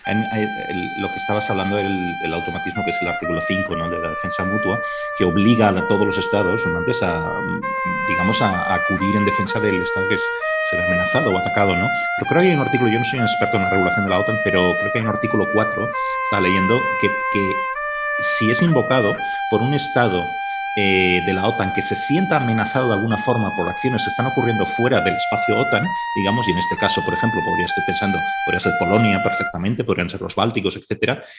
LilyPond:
\new Staff \with { instrumentName = "trumpet" } { \time 4/4 \tempo 4 = 65 g''2. f''8 dis''8 | d''2~ d''16 ais'4.~ ais'16~ | ais'16 c''4 d''8 c''8 ais'4 dis''8.~ | dis''16 f''4 g''4 f''4 dis''8.~ |
dis''16 d''4 c''2 d''8.~ | d''16 dis''8 g''2.~ g''16~ | g''4 gis''4 g''4 f''4 | ais''4 a''4 g''4 f''4 | }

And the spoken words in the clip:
lo que estabas hablando del el automatismo, que es el artículo 5 ¿no? de la defensa mutua, que obliga a todos los estados antes a, digamos, a, acudir en defensa del estado que se ve amenazado o atacado. ¿no? Pero creo que hay un artículo, yo no soy un experto en la regulación de la OTAN, pero creo que hay un artículo 4, estaba leyendo, que, que si es invocado por un estado eh, de la OTAN que se sienta amenazado de alguna forma por acciones que están ocurriendo fuera del espacio OTAN, digamos, y en este caso, por ejemplo, podría estar pensando, podría ser Polonia perfectamente, podrían ser los Bálticos, etcétera,